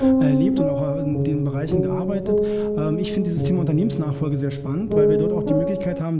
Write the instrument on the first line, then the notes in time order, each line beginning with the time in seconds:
tuba
0.00 C4
0.56 C#4
1.11 C#3
1.70 F#3
2.25 G#3
3.36 C#3
4.90 G#3
5.46 C#4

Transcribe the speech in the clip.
erlebt und auch in den Bereichen gearbeitet. Ähm, ich finde dieses Thema Unternehmensnachfolge sehr spannend, weil wir dort auch die Möglichkeit haben,